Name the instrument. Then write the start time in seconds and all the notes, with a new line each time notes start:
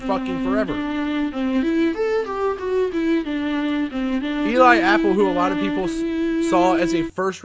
viola
0.00 C4
0.67 D4
1.32 C4
1.62 E4
1.94 A4
2.25 G4
2.58 F#4
2.92 E4
3.24 D4
3.91 C4
4.21 D4
4.54 E4
5.18 D4
5.82 E4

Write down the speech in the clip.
fucking forever. Eli Apple, who a lot of people saw as a first